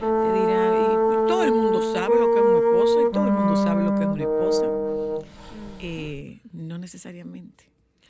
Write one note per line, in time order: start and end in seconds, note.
0.00 2.05 A3
2.05 3.11 A#3
3.11 4.16 G3
4.16 5.22 D#3